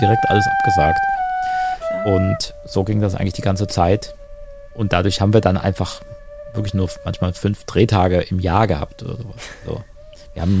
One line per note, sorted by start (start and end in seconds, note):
0.00 1.16 G5
1.16 1.74 F#5
1.80 2.36 E5
2.36 10.58 D5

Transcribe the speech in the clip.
direkt alles abgesagt. Klar. Und so ging das eigentlich die ganze Zeit. Und dadurch haben wir dann einfach wirklich nur manchmal fünf Drehtage im Jahr gehabt oder sowas. So. Wir haben